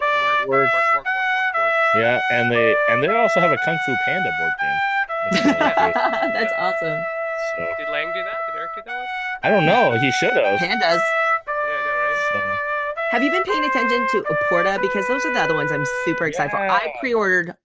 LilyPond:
\new Staff \with { instrumentName = "trumpet" } { \time 4/4 \tempo 4 = 118 d''4 e''4 fis''4 e''4 | fis''4 d''4 e''4 fis''4~ | fis''4 g''4 e''2~ | e''1~ |
e''4. fis''4 g''4 fis''8~ | fis''8 g''8 fis''8 e''4 d''4.~ | d''4. e''4 c''4. | d''4 b'2. | }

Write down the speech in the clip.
Borg, Borg. Borg, Borg. Yeah, and they and they also have a Kung Fu Panda board game. which is that's awesome so Did Lang do that? Did Eric do that one? I don't know. He should have. pandas Yeah, I know, right? So Have you been paying attention to Aporta? Because those are the other ones I'm super excited for. I pre-ordered